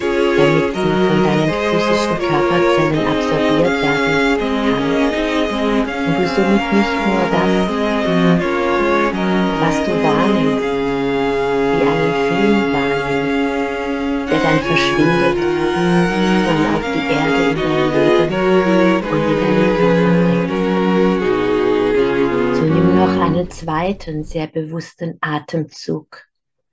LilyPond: <<
  \new Staff \with { instrumentName = "violin" } { \time 4/4 \tempo 4 = 82 cis''4 dis''2 cis''4 | dis''4 f''4 dis''2 | f''2 dis''4. cis''8~ | cis''8 dis''2 f''4.~ |
f''2.~ f''8 fis''8 | gis''4 fis''2 f''4 | dis''4 cis''4 b'2 | ais'4 gis'2 fis'4 | }
  \new Staff \with { instrumentName = "violin" } { \time 4/4 gis'4 ais'4 c''4 ais'4 | gis'1~ | gis'4 ais'4. gis'8 fis'8 f'8~ | f'8 ais'4 gis'2~ gis'8~ |
gis'2.~ gis'8 c''8 | cis''8 b'8 ais'2~ ais'8 gis'8 | fis'8 gis'8 ais'4 gis'2 | fis'2 f'4 cis'4 | }
  \new Staff \with { instrumentName = "viola" } { \time 4/4 f'4 fis'4 gis'4 f'4 | dis'4 cis'4 c'8 cis'8 dis'8 c'8 | cis'2~ cis'8 c'4 cis'8~ | cis'4. c'4 cis'4.~ |
cis'2.~ cis'8 dis'8 | f'2 dis'4 cis'4 | dis'8 f'8 fis'8 e'8 dis'4 cis'4~ | cis'4 dis'4 cis'8 b8 ais4 | }
  \new Staff \with { instrumentName = "cello" } { \time 4/4 cis'4 fis4 gis4 ais4 | c'4 cis'4 gis8 ais8 c'8 gis8 | cis'8 c'8 ais8 gis8 fis8 gis8 f8 ais8 | gis8 fis8 dis8 gis4 cis4.~ |
cis4. cis'2~ cis'8 | cis4 dis8 f8 fis8 gis8 ais4 | b4 fis4 gis8 fis8 f4 | fis4 b,4 cis4 fis,4 | }
>>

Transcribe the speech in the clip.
damit sie von deinen physischen Körperzellen absorbiert werden kann und du somit nicht nur das, was du wahrnimmst, wie einen Film wahrnimmst, der dann verschwindet, sondern auf die Erde in dein Leben und in deinen Körper bringst. So nimm noch einen zweiten sehr bewussten Atemzug.